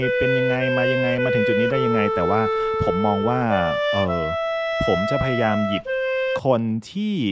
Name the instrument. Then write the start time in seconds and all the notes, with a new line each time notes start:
clarinet
0.01 B4
0.59 C5
1.17 B4
1.71 A4
3.49 D5
4.07 E5
5.85 C5